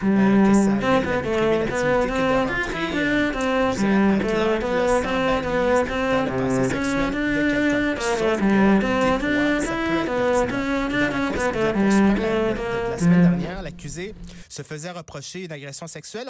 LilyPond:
\new Staff \with { instrumentName = "cello" } { \time 4/4 \tempo 4 = 143 g2 c'8 b8 a4 | b4 c'4 f'8 e'8 d'4 | c'4 g4 a4 b4 | c'4 b4 c'4 c4 |
cis'4 d'2 ais8 a8 | g4 c'4 d'4 e'4 | b4 cis'4 d'8 cis'8 b8 a8 | g4 a4 ais4 f4 | }